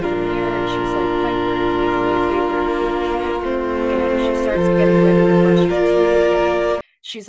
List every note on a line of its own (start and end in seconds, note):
0.00 2.29 A#2
0.00 3.41 D4
0.00 4.53 F4
0.00 3.42 A#4
2.29 3.40 A#3
3.40 4.53 A3
3.40 4.53 C4
3.40 5.70 C5
4.53 5.68 F3
4.53 6.79 F4
4.53 5.68 A4
5.68 6.81 A#3
5.68 6.81 A#4
5.68 6.81 D5